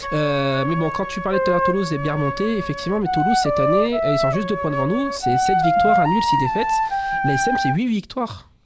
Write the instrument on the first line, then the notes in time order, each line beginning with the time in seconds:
flute
0.01 C#5
1.31 C5
1.72 C#5
3.02 F#5
3.44 D5
3.91 E5
4.32 C#5
5.20 F#5
5.63 F5
6.04 A#5
6.45 A5
6.89 G5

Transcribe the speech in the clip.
Euh, mais bon, quand tu parlais tout à l'heure, Toulouse est bien remonté, effectivement, mais Toulouse cette année, euh, ils sont juste deux points devant nous. C'est 7 victoires, un nul, 6 défaites. L'ASM, c'est 8 victoires,